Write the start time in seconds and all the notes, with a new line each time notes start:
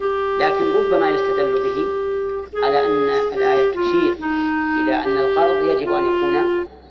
0.00 G4
2.52 G#4
3.33 G4
3.73 F4
4.18 D#4
5.01 G4
5.83 F4